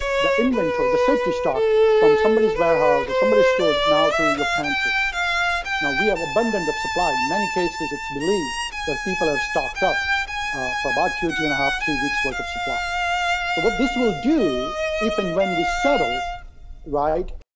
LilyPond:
\new Staff \with { instrumentName = "violin" } { \time 4/4 \tempo 4 = 117 cis''4 b'2 a'4~ | a'4 b'4 c''4 d''4 | e''8 f''8 g''4 f''4 g''4 | a''1 |
ais''4 gis''2 g''4 | gis''2 fis''4 gis''4 | f''1 | dis''2 f''2 | }